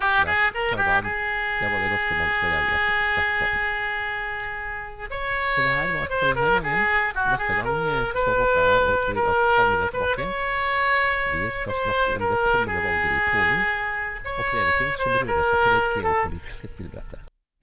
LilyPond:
\new Staff \with { instrumentName = "oboe" } { \time 4/4 \tempo 4 = 118 g'8 gis'8 ais'8 g'8 gis'2~ | gis'1~ | gis'2 cis''2 | c''8 ais'8 gis'4 fis'8 gis'8 ais'4 |
b'2 ais'4. b'8 | cis''2. c''4 | ais'4 gis'2. | cis''4. c''8 ais'4. a'8 | }